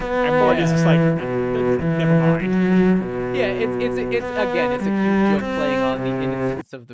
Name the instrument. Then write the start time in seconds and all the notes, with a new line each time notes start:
cello
0.00 B3
0.58 E3
1.19 B2
1.79 E3
2.40 F#3
3.00 B2
4.20 B3
4.79 G3
5.40 C4
5.96 C3